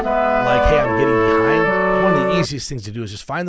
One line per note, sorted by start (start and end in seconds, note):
0.00 0.84 G#3
0.00 0.81 B3
0.00 0.81 B4
0.00 0.43 E5
0.45 0.84 D5
0.81 1.65 A3
0.81 1.66 E4
0.81 2.44 A4
0.81 1.63 C#5
1.63 2.45 F#3
1.63 2.45 F#4
1.63 2.44 D5